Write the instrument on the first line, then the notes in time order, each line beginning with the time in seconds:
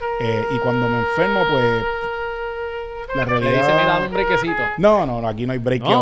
oboe
0.00 A#4
3.08 C5
3.28 D5
3.40 C5
4.11 A#4
4.46 G#4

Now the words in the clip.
eh, y cuando me enfermo, pues la Le realidad... dice, mira, dame un brequecito. No, no, no, aquí no hay break que No.